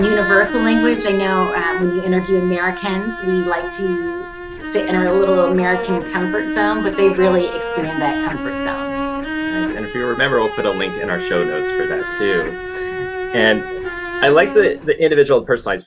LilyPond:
\new Staff \with { instrumentName = "cello" } { \time 4/4 \tempo 4 = 130 f'4 dis'4 gis'4. fis'8 | f'1~ | f'2 dis'4 cis'4 | ais4 dis'2 cis'8 c'8 |
ais4 dis'4 cis'2 | dis'4 gis'2. | fis'2 f'4 fis'4~ | fis'2 f'4 cis'4 | }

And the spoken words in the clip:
universal language. I know uh, when you interview Americans, we like to sit in our little American comfort zone, but they really expand that comfort zone. Nice. And if you remember, we'll put a link in our show notes for that too. And I like the, the individual personalized